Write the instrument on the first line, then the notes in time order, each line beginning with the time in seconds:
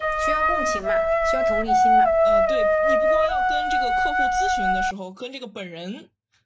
flute
0.00 D#5
0.83 E5
1.65 F#5
2.05 E5
2.46 D#5
3.28 F#5